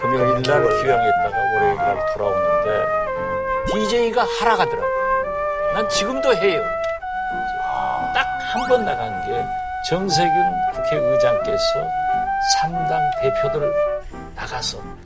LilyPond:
\new Staff \with { instrumentName = "flute" } { \time 4/4 \tempo 4 = 137 c''8 d''8 dis''4 f''4 g''4 | f''8 dis''8 d''4 dis''4 c''4~ | c''4 ais'2 c''4 | d''2 e''2 |
fis''1~ | fis''2. g''4 | fis''8 e''8 d''4 e''4 fis''4 | g''4 fis''4 e''4 d''4 | }